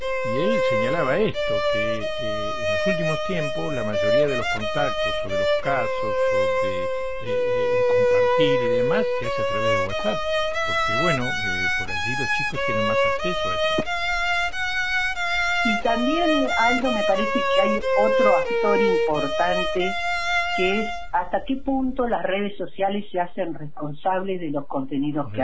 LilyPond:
\new Staff \with { instrumentName = "violin" } { \time 4/4 \tempo 4 = 91 c''2 d''4 dis''4~ | dis''2 d''8 dis''16 f''16 dis''4 | d''8 c''2~ c''8 b'4~ | b'2 cis''4 dis''4 |
e''4 fis''4 gis''4 cis''4 | dis''4 f''4 fis''4 f''4 | dis''4 f''8 dis''8 cis''4 c''4 | ais'4 dis''4 f''2 | }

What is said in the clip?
y él señalaba esto, que eh, en los últimos tiempos la mayoría de los contactos o de los casos o de eh, eh, el compartir y demás se hace a través de WhatsApp, porque bueno, por allí los chicos tienen más acceso a eso. Y también, Aldo, me parece que hay otro actor importante que es hasta qué punto las redes sociales se hacen responsables de los contenidos que